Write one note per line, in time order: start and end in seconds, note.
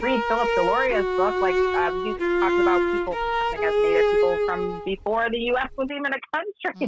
0.00 0.89 A#4
0.91 2.18 F#4
2.18 3.07 F4
3.12 3.55 A#4
3.55 4.88 G#4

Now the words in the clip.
read Philip Deloria's book. Like um, he talks about people as Native people from before the U.S. was even a country.